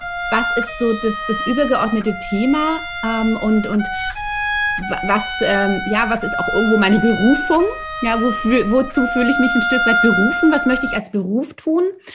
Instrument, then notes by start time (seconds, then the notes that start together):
oboe
0.00 F5
0.66 D#5
2.04 F5
3.78 F#5
4.15 G#5
4.82 F#5
6.20 F5
6.88 F#5
7.58 D#5
8.94 F5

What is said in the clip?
was ist so das, das übergeordnete Thema ähm, und, und was, ähm, ja, was ist auch irgendwo meine Berufung? Ja, wofür, wozu fühle ich mich ein Stück weit berufen? Was möchte ich als Beruf tun?